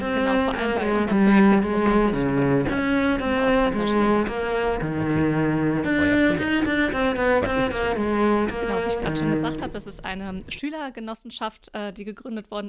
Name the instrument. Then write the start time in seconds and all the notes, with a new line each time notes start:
cello
0.00 C4
0.55 A#3
0.81 G#3
1.10 G3
1.62 G#3
2.12 C#3
2.69 C#4
3.19 C4
3.73 G#3
4.27 A#3
4.81 D#3
5.84 D4
6.37 D#4
6.65 D4
6.92 C4
7.16 B3
7.46 C4
7.71 A#3
7.95 G#3
8.49 A#3
9.06 D#3